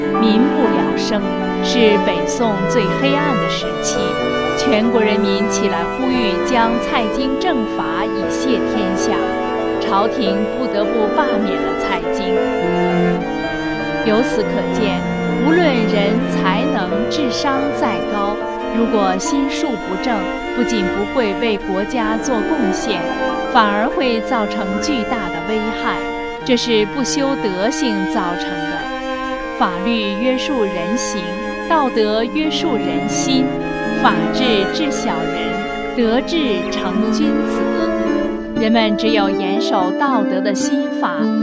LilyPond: <<
  \new Staff \with { instrumentName = "violin" } { \time 4/4 \tempo 4 = 50 a'4 d''4 e''4 fis''4 | e''4 d''4 cis''2~ | cis''4 d''8 e''8 f''4 g''4 | f''4. dis''8 d''4. dis''8 |
f''2 g''2 | f''2 g''2~ | g''4 gis''2 f''4 | gis''8 fis''8 f''4 dis''4 cis''4 | }
  \new Staff \with { instrumentName = "violin" } { \time 4/4 e'4 a'4 b'8 cis''8 d''4 | b'2 a'2~ | a'4 g'4 a'4 ais'4~ | ais'4 a'4 f'2 |
ais'2. c''4~ | c''4 ais'2. | c''2. gis'4~ | gis'2~ gis'8 fis'8 f'4 | }
  \new Staff \with { instrumentName = "viola" } { \time 4/4 cis'4 d'4 g4 a8 a'8 | g'4 f'8 e'2~ e'8~ | e'4 d'4 c'8 f'8 dis'8 d'8 | c'8 ais8 c'4 ais4. c'8 |
d'8 dis'8 f'8 d'8 dis'2~ | dis'4 d'4 dis'2~ | dis'2. cis'4 | dis'4 cis'4 c'4 cis'8 f'8 | }
  \new Staff \with { instrumentName = "cello" } { \time 4/4 g4 fis4 e4 d4 | g4 gis4 a2~ | a4 ais4 a8 f8 dis4 | f2 ais,4 ais4~ |
ais8 c'8 d'8 ais8 dis'8 d'8 c'8 ais8 | gis4 ais4 dis4 dis'8 d'8 | c'8 ais8 gis2 cis4 | c'4 cis'4 gis4 ais8 gis8 | }
>>